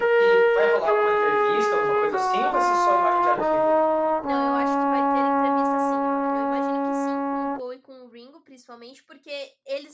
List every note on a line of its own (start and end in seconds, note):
0.00 0.81 A#4
0.86 2.12 G#4
2.12 2.53 F#4
2.53 3.38 F4
3.40 4.23 D#4
4.23 7.60 C#4